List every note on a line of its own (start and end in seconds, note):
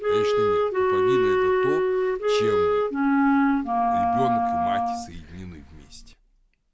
0.00 0.71 G#4
0.71 2.18 F#4
2.19 2.90 G#4
2.90 3.63 C#4
3.63 5.09 A#3